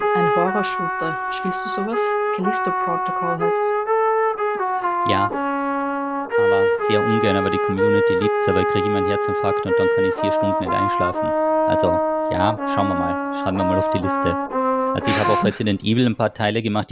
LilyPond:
\new Staff \with { instrumentName = "trombone" } { \time 4/4 \tempo 4 = 124 gis'4 fis'2. | gis'4 fis'2 gis'4 | a'4 gis'8 fis'8 f'4 cis'4~ | cis'4 ais'4 gis'2 |
ais'4 gis'2. | ais'4 dis'4 f'4 dis'4~ | dis'2 cis'2 | dis'4 cis'4 c'4 cis'8 f'8 | }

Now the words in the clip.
Ein Horror-Shooter. Spielst du sowas? Callisto Protocol heißt's. Ja, aber sehr ungern, aber die Community liebt's, aber ich kriege immer einen Herzinfarkt und dann kann ich vier Stunden nicht einschlafen. Also ja, schauen wir mal, schreiben wir mal auf die Liste. Also ich habe auch Resident Evil ein paar Teile gemacht.